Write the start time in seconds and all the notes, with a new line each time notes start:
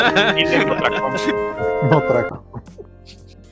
0.00 D#3 D#4 G4 D#5
0.77 G#3 G#4 C5
1.56 A3 C5 F5
1.93 C4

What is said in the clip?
Tilly y Motracón. Motra.